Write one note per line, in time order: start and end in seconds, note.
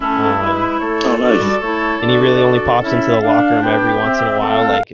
0.00 0.40 A3
0.00 0.37 C#4
0.00 0.80 E4
0.00 0.42 A4
0.41 0.80 G#3
0.41 1.21 E4
0.41 0.78 B4
0.78 1.20 A3
0.78 3.62 A4
0.78 1.19 C#5
1.20 1.39 D3
1.20 1.61 F#4
1.20 1.60 D5
1.39 1.59 G3
1.60 1.99 A3
1.60 2.03 E4
1.60 2.00 C#5
1.99 2.79 D3
1.99 2.81 F#4
1.99 2.81 D5
2.80 3.20 C#4
2.80 3.21 E4
2.80 3.21 E5
3.21 3.62 D4
3.21 3.99 D4
3.21 3.61 F5
3.62 4.02 B3
3.62 4.40 G4
3.62 4.02 G5
3.99 4.79 C4
3.99 4.40 C4
3.99 4.43 E5
4.40 4.81 A3
4.40 4.81 A4
4.47 4.83 F5